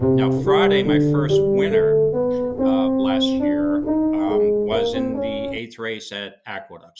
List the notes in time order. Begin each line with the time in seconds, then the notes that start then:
0.00 C3
0.45 G3
0.85 D3
1.28 G3
1.70 A3
2.13 B3
2.57 C4
3.40 D4
3.86 D#4
4.28 G#3
4.72 A#3
4.93 C4
5.14 C#4